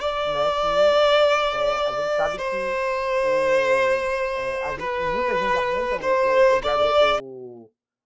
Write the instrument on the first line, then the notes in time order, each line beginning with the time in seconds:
violin
0.00 D5
2.38 C5
4.79 B4
6.01 C5
6.63 D5